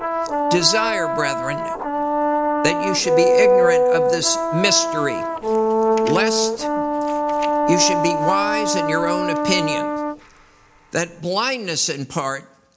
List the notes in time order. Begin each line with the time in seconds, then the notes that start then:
0.00 E4
0.29 D4
0.58 E4
1.82 D4
3.02 B3
4.21 E4
5.39 A3
6.58 D4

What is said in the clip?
desire, brethren, that you should be ignorant of this mystery, lest you should be wise in your own opinion. That blindness in part